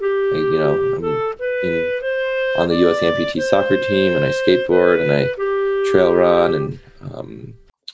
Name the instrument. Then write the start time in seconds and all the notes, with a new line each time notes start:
clarinet
0.00 G4
1.00 A4
1.39 B4
2.01 C5
2.68 D5
3.36 C5
4.69 B4
5.37 G4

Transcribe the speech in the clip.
I, you know, I'm in on the U.S. amputee soccer team, and I skateboard and I trail run and um,